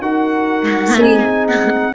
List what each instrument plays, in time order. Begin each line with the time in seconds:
0.00 tuba D#4, trombone F#4, horn A#4, trumpet F#5
0.97 tuba C4, trombone D#4, horn G#4, trumpet G#5
1.47 trumpet F#5